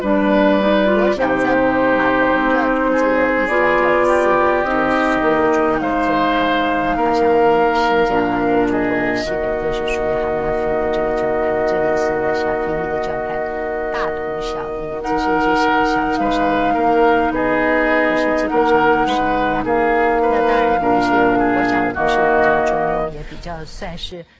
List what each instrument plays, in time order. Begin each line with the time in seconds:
0.00 bassoon G3, clarinet D4, oboe B4, flute D5
0.60 clarinet D#4
0.86 clarinet F4
1.14 bassoon C3, clarinet D#4, oboe G4, flute C5
2.33 bassoon C4
2.92 oboe G#4
3.47 bassoon B3, clarinet F4, flute D5
4.07 oboe G4
4.62 bassoon C4, clarinet D#4, flute D#5
5.21 bassoon A#3
5.79 bassoon G#3, oboe C5, flute F5
6.96 bassoon A#3, oboe A#4
8.08 bassoon A#2, clarinet D4
8.69 oboe G#4, flute D#5
9.24 bassoon D#3, clarinet A#3, oboe F#4
15.00 clarinet D#4, oboe A#4, flute F#5
16.17 bassoon G#3, oboe B4, flute F5
16.74 bassoon A#3, oboe A#4
17.30 bassoon B3, oboe G#4, flute D#5
18.47 bassoon A#3, oboe A#4, flute F#5
19.06 bassoon G#3, oboe B4
19.64 bassoon A#3, oboe G#4, flute F5
20.22 oboe B4
20.80 bassoon A#2, clarinet D4, oboe A#4
21.38 oboe G#4
21.93 bassoon D#3, clarinet A#3, oboe F#4, flute D#5